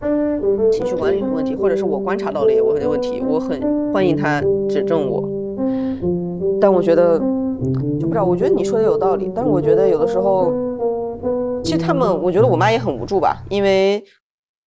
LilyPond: \new Staff \with { instrumentName = "tuba" } { \time 4/4 \tempo 4 = 150 d'4 g8 a8 b8 g8 c'4 | g2 a4 b4 | c'4 d'4 d4 g4~ | g2 c'4 f4 |
g2 c'4 c8 d8 | e8 f8 g4 a8 g8 fis8 d8 | a4 ais4 b4 ais4 | b4 e4 fis4 b,4 | }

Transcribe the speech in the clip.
情绪管理的问题，或者是我观察到了一些问题，我很欢迎他指正我。但我觉得就不知道，我觉得你说的有道理，但是我觉得有的时候，其实他们，我觉得我妈也很无助吧，因为